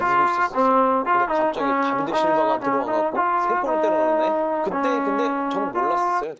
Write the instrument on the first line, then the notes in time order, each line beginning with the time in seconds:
trombone
0.00 F4
0.54 C4
1.05 F4
1.28 D#4
1.58 C#4
2.12 D#4
2.60 C#4
2.86 D#4
3.15 F4
3.65 D#4
4.71 C#4
5.74 F4